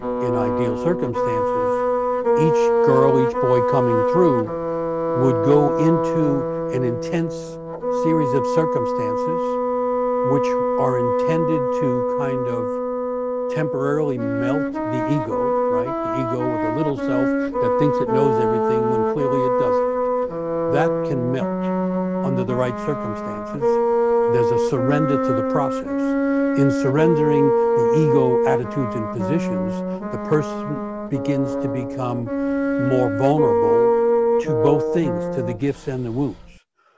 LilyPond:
\new Staff \with { instrumentName = "bassoon" } { \time 4/4 \tempo 4 = 54 b,4 b4 ais4 b4 | e2. b4~ | b1~ | b8. cis'8 dis'8 b8 e'8 dis'8 cis'8 b16~ |
b16 a4 b4 e4 fis8.~ | fis16 gis4 ais4 c'4 cis'8.~ | cis'16 ais4. gis8 fis8. gis4 | cis4 cis'4 ais4 dis8 f8 | }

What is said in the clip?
in ideal circumstances, each girl, each boy coming through would go into an intense series of circumstances which are intended to kind of temporarily melt the ego, right? The ego or the little self that thinks it knows everything when clearly it doesn't. That can melt under the right circumstances. There's a surrender to the process. In surrendering the ego attitudes and positions, the person begins to become more vulnerable to both things, to the gifts and the wounds.